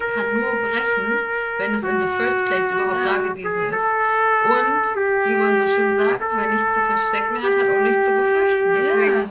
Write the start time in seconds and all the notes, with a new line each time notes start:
0.00 A#4
1.82 F#4
3.43 G#4
3.71 A4
4.95 G4
6.20 A4
7.42 G4